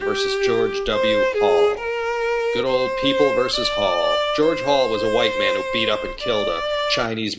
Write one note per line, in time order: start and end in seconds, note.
0.00 0.87 G4
0.90 1.33 C5
1.33 1.76 G#4
1.76 2.65 A#4
2.65 3.52 C5
3.52 4.40 D5
4.40 6.17 C5
6.20 7.06 D5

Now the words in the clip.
versus George W. Hall. Good old People versus Hall. George Hall was a white man who beat up and killed a Chinese